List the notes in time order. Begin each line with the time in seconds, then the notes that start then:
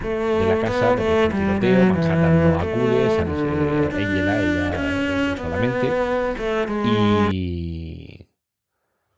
0.02 A3
0.66 B3
0.98 A3
1.32 G3
1.61 F#3
1.94 E3
2.61 A3
3.25 D3
3.91 D4
4.75 C#4
5.37 B3
6.37 A3
6.67 G#3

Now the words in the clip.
la casa, comienza un tiroteo, Manhattan no acude, sale eh, Angela, ella eh, solamente, y